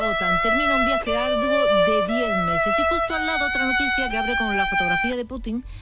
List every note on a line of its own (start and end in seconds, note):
0.00 1.02 E5
1.06 2.08 D5
2.08 3.09 E5
3.09 4.10 F#5
4.10 5.11 G5